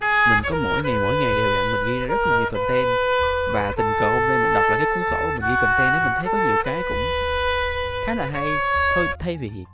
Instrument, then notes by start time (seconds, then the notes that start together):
oboe
0.01 G#4
0.43 C#5
0.51 A#4
0.83 B4
2.08 A#4
2.54 B4
3.76 A4
5.40 F#4
6.24 A4
6.64 B4
8.33 C#5